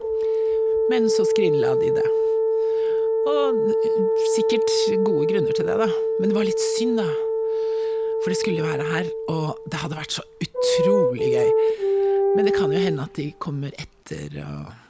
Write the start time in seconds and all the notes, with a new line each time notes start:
0.00 A4
10.54 B4
11.17 A4
11.78 G4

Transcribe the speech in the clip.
Men så skrinla de det. Og sikkert gode grunner til det, da. Men det var litt synd, da. For det skulle være her, og det hadde vært så utrolig gøy. Men det kan jo hende at de kommer etter, og